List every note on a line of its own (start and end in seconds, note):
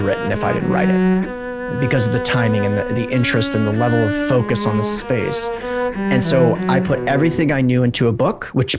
0.00 0.31 A#3
0.33 0.60 G#3
0.60 1.22 F#3
1.24 3.12 B3
3.12 3.74 C#4
3.75 4.36 D4
4.36 4.99 G#3
4.99 5.61 A#3
5.61 5.92 B3
5.95 6.23 G3
6.23 6.54 E3
6.57 6.86 F#3
6.86 7.49 B2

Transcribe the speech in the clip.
written if I didn't write it because of the timing and the, the interest and the level of focus on this space. And so I put everything I knew into a book, which